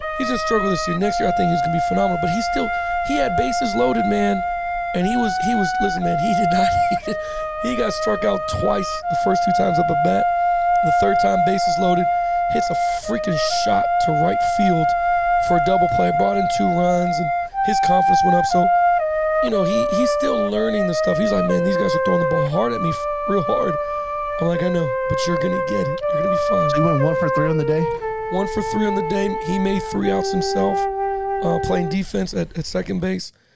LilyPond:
\new Staff \with { instrumentName = "flute" } { \time 4/4 \tempo 4 = 60 dis''4 f''2.~ | f''4 fis''4 f''4 dis''4~ | dis''4 f''2.~ | f''4 dis''8 f''2~ f''8~ |
f''4. g''4 f''8 dis''8 d''8~ | d''8 dis''4 c''4 d''4.~ | d''8 c''4. d''4 c''8 ais'8 | a'2 g'2 | }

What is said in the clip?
he's gonna struggle this year. Next year, I think he's gonna be phenomenal. But he still he had bases loaded, man, and he was he was listen, man. He did not he did, he got struck out twice the first two times up a bat. The third time, bases loaded, hits a freaking shot to right field for a double play. Brought in two runs, and his confidence went up. So, you know, he he's still learning the stuff. He's like, man, these guys are throwing the ball hard at me, real hard. I'm like, I know, but you're gonna get it. You're gonna be fine. So he went one for three on the day. One for three on the day. He made three outs himself, uh, playing defense at, at second base.